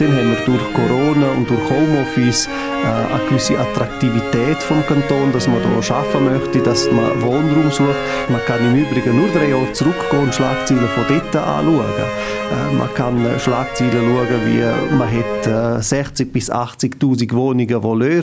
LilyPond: <<
  \new Staff \with { instrumentName = "violin" } { \time 4/4 \tempo 4 = 123 dis''4 f''2 g''4~ | g''4. f''8 dis''2 | f''2. dis''4~ | dis''4 cis''2 f''4~ |
f''4 fis''4 gis''2 | fis''2 e''4 dis''4~ | dis''2. f''4~ | f''4 g''2 dis''4 | }
  \new Staff \with { instrumentName = "violin" } { \time 4/4 g'4 c''8 gis'8 ais'2~ | ais'4 cis''4 c''2 | cis''1 | c''4 gis'2 cis''4~ |
cis''2 c''2 | cis''4 dis''4 cis''4 c''4~ | c''2. cis''4~ | cis''2 c''8 ais'8 c''4 | }
  \new Staff \with { instrumentName = "viola" } { \time 4/4 dis'2 d'4 dis'4~ | dis'4 cis'4 gis'16 dis'8. gis'4~ | gis'2 ais'2 | gis'8 fis'8 f'2 gis'4~ |
gis'4 ais'4 dis'2 | ais'4 gis'2.~ | gis'1 | ais'2 gis'8 g'8 gis'4 | }
  \new Staff \with { instrumentName = "cello" } { \time 4/4 c'8 ais8 gis8 f8 ais4 dis4 | dis'4 ais4 c'4 gis4 | cis'4. c'8 ais8 gis8 fis4 | gis4 cis2 cis'4 |
c'4 ais4 gis2 | ais4 c'4 cis'4 gis4~ | gis2. cis'8 c'8 | ais4 dis'4 dis4 gis4 | }
>>